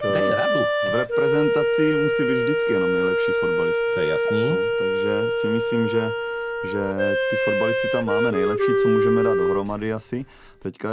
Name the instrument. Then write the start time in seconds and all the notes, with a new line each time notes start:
clarinet
0.00 D5
1.08 A#4
6.96 C5
8.06 A#4
8.32 G#4
8.57 G4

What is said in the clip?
Dej eh, radu. v reprezentaci musí být vždycky jenom nejlepší fotbalisti. To je jasný. No, takže si myslím, že že ty fotbalisty tam máme nejlepší, co můžeme dát dohromady asi. Teďka